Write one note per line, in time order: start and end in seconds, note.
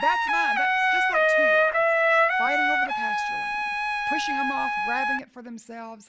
0.00 0.28 A#5
0.28 0.56 G#5
0.56 1.13 F#5
1.13 1.71 D#5
1.73 2.29 E5
2.29 2.87 F#5
2.88 5.19 G#5